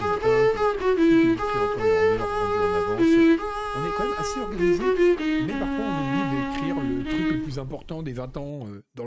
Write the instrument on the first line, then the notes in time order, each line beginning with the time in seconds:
viola
0.00 G#4
0.21 A4
0.56 G#4
0.80 F#4
0.96 E4
1.38 G#4
1.79 A4
2.18 G#4
2.98 E4
3.38 G#4
4.58 F4
4.81 F#4
4.96 F4
5.18 D#4
5.49 C#4
7.05 D#4